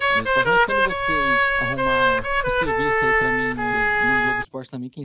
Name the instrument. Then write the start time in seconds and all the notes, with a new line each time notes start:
oboe
0.00 C#5
0.25 C5
0.44 A#4
0.68 C5
0.88 C#5
1.77 C5
2.23 C#5
2.43 B4
2.65 A4
3.57 G#4